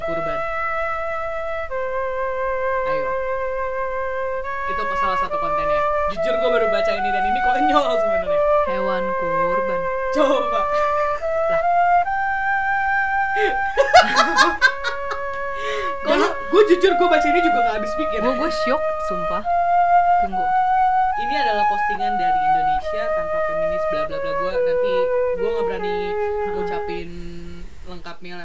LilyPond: \new Staff \with { instrumentName = "flute" } { \time 4/4 \tempo 4 = 71 e''2 c''2~ | c''4~ c''16 cis''4 d''4 e''8.~ | e''16 fis''4 e''8 d''8 c''4.~ c''16~ | c''16 d''4 e''8 f''8 g''4.~ g''16~ |
g''16 gis''4 cis''2~ cis''8. | f''4 dis''2 f''4 | fis''4 gis''4 fis''4 dis''4~ | dis''8 cis''8 b'4 ais'8 gis'4. | }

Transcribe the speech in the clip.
kurban? Ayo. Itu kok salah satu kontennya. Jujur gue baru baca ini dan ini konyol sebenarnya. Hewan kurban. Coba. Lah, jujur gue baca ini juga nggak habis pikir. gue gue shock, sumpah. Tunggu. Ini adalah postingan dari Indonesia tanpa feminis bla bla bla gue nanti gue nggak berani Ha-ha. ngucapin lengkapnya